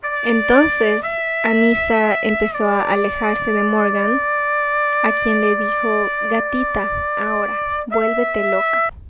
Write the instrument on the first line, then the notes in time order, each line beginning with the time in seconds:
trumpet
0.02 D5
1.02 E5
2.52 D5
7.90 E5